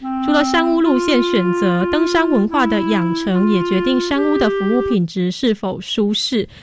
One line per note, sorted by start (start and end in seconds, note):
0.00 0.81 C4
0.81 2.47 F4
2.47 3.30 E4
3.31 4.14 F4
4.14 4.97 G4